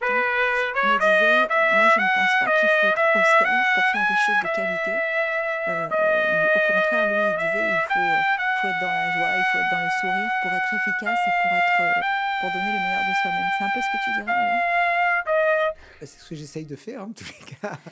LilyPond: \new Staff \with { instrumentName = "trumpet" } { \time 4/4 \tempo 4 = 122 b'4. cis''8 dis''4 e''4 | fis''4 dis''4 e''4 fis''4 | gis''4 e''2. | dis''2. e''4 |
g''4 fis''2.~ | fis''2~ fis''8 f''4.~ | f''8 g''2.~ g''8~ | g''4 f''2 dis''4 | }